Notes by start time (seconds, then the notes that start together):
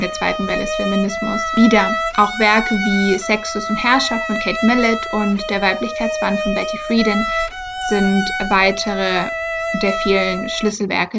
0.00 D#5
1.08 E5
2.12 F#5
3.20 E5
5.37 D#5
6.96 E5
7.50 F#5
8.58 E5